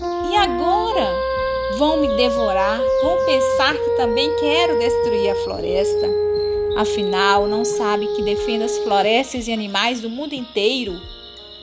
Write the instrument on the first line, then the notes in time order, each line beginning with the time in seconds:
horn
0.00 F4
0.90 C5
1.85 C#5
2.77 C5
3.69 A#4
5.54 G#4